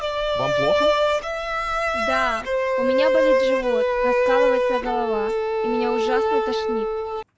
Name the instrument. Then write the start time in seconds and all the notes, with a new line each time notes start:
violin
0.00 D5
1.22 E5
2.45 C5
3.62 B4
4.85 A4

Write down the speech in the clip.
Вам плохо? Да, у меня болит живот, раскалывается голова, и меня ужасно тошнит.